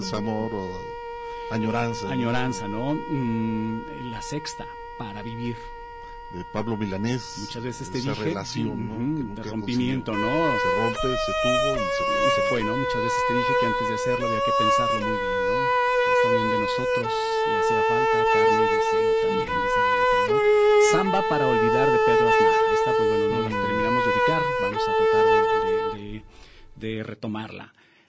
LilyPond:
\new Staff \with { instrumentName = "violin" } { \time 4/4 \tempo 4 = 74 ais'1~ | ais'1~ | ais'1~ | ais'8 b'4 dis''4 cis''4 b'8~ |
b'4. cis''4 b'4.~ | b'4 a'2. | b'4 gis'4 a'2~ | a'4 b'4. a'4. | }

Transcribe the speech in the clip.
Desamor o Añoranza. Añoranza, ¿no? Mm, la sexta, para vivir. De Pablo Milanés. Muchas veces te esa dije. relación, ¿no? de rompimiento, ¿no? Se rompe, se tuvo y se fue. Y se fue, ¿no? Muchas veces te dije que antes de hacerlo había que pensarlo muy bien, ¿no? Que esta unión de nosotros le hacía falta carne y deseo también, dice la letra, ¿no? Samba para olvidar de Pedro Aznar. Esta, pues bueno, no las terminamos de ubicar. Vamos a tratar de, de, de, de retomarla.